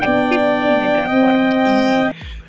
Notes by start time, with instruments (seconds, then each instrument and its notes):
0.00 tuba B3, horn D4, clarinet D5, trumpet G5
1.05 horn C4, tuba C4, clarinet D#5